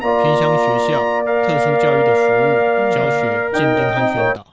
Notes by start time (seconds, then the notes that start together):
0.00 A#3 F4 D5 A#5
1.25 A#4 F5
3.52 D#4 D#5 G5
3.74 C#4
3.95 C4 D#4
4.16 A#3 C#5